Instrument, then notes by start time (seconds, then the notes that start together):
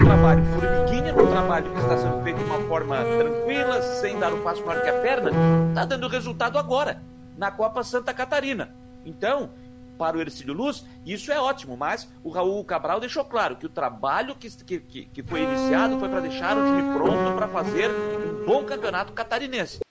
double bass
0.02 E3
0.58 B3
1.21 F#3
1.78 B2
2.36 G#3
2.94 A#3
3.53 B3
4.12 G#3
4.72 B3
5.31 E3
5.89 B3
15.31 C4
16.45 C#4
17.07 F#3
17.65 G#3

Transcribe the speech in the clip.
trabalho formiguinha, num trabalho que está sendo feito de uma forma tranquila, sem dar o passo maior que a perna, está dando resultado agora, na Copa Santa Catarina. Então, para o Ercílio Luz, isso é ótimo, mas o Raul Cabral deixou claro que o trabalho que, que, que foi iniciado foi para deixar um time pronto para fazer um bom campeonato catarinense,